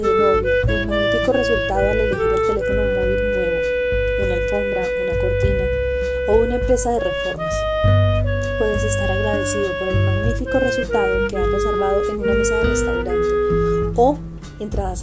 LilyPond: \new Staff \with { instrumentName = "clarinet" } { \time 4/4 \tempo 4 = 138 a'4 b'8 cis''8 d''4 cis''4 | b'4 a'4 b'2~ | b'1~ | b'1 |
cis''4 dis''2 cis''4~ | cis''1 | c''4 ais'4 gis'2 | ais'2 gis'2 | }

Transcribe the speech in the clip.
de novia, o un magnífico resultado al elegir el teléfono móvil nuevo, una alfombra, una cortina, o una empresa de reformas. Puedes estar agradecido por el magnífico resultado que has reservado en una mesa de restaurante, o entradas